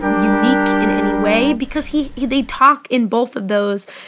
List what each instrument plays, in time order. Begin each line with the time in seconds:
0.00 bassoon G3, clarinet D4, oboe G4, flute A#4